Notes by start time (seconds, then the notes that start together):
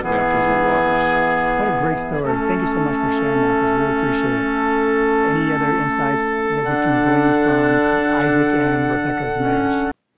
0.00 E3 B3 G#4 E5
2.22 A3 C#4 A4
6.62 D3 D4 F#5
9.37 C#4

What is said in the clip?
the baptismal waters. What a great story. Thank you so much for sharing that. I really appreciate it. Any other insights that we can glean from Isaac and Rebecca's marriage?